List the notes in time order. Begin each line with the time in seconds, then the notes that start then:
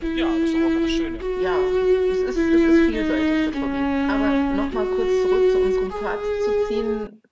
0.02 E4
1.20 F#4
2.35 E4
2.93 D#4
3.53 C#4
4.72 F#4
5.90 G#4